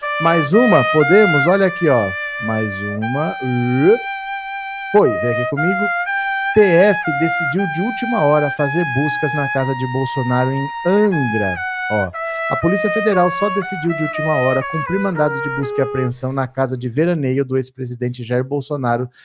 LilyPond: \new Staff \with { instrumentName = "trumpet" } { \time 4/4 \tempo 4 = 119 d''4 dis''4 f''4 d''4~ | d''2 g''2~ | g''2 dis''4 f''4 | g''4 gis''4 f''4 g''4~ |
g''4 gis''2 ais''4~ | ais''2 gis''4 fis''4 | e''4 dis''4 cis''4 fis''8 e''8 | dis''4 cis''8 b'8 ais'4 gis'4 | }